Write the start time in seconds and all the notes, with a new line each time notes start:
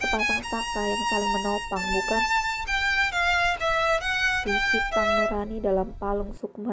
0.00 G5
0.18 G#5
0.43 A#5
1.75 A5
2.67 G5
3.11 F5
3.60 E5
4.00 F#5
4.47 G5
4.91 E5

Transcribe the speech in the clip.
sepasang saka yang saling menopang, bukan? Bisik sang Nurani dalam palung sukma